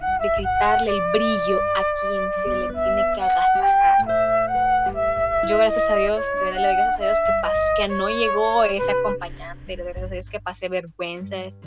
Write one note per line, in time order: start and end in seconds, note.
0.00 0.19 F#5
0.19 0.41 E5
0.42 0.86 F#5
0.86 2.73 D5
2.73 3.17 E5
3.17 3.61 F#5
3.61 4.05 G5
4.05 4.47 E5
4.47 4.91 F#5
4.94 5.67 E5
5.67 6.11 D#5
6.15 6.54 C#5
6.54 6.98 F#5
6.99 7.43 E5
7.43 7.87 D#5
7.88 8.76 C#5
8.77 9.20 B4